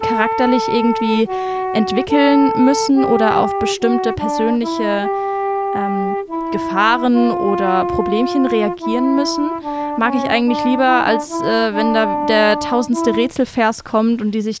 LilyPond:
\new Staff \with { instrumentName = "saxophone" } { \time 4/4 \tempo 4 = 144 a'2. fis'4~ | fis'4 a'2 g'4~ | g'4 fis'4 d'4 e'4 | g'2. e'4~ |
e'4 f'2.~ | f'4 e'2 d'4 | cis'4 d'4 e'8 d'8 e'4 | d'2. e'4 | }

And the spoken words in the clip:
charakterlich irgendwie entwickeln müssen oder auf bestimmte persönliche ähm, Gefahren oder Problemchen reagieren müssen, mag ich eigentlich lieber, als äh, wenn da der tausendste Rätselvers kommt und die sich